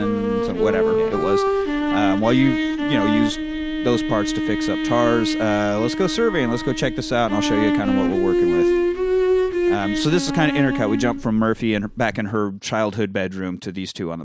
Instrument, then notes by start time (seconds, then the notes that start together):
viola
0.00 A#3
0.55 A3
1.11 G4
1.65 D4
2.22 D#4
2.77 D4
3.32 D#4
7.28 D4
7.83 C4
8.12 F4
8.95 F#4
9.51 F4
9.79 D#4
10.09 C#4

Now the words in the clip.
and some whatever Yeah. it was. Um, while you, you know, used those parts to fix up TARS, uh, let's go surveying. Let's go check this out, and I'll show you kind of what we're working with. Um, so this is kind of intercut. We jump from Murphy and back in her childhood bedroom to these two on the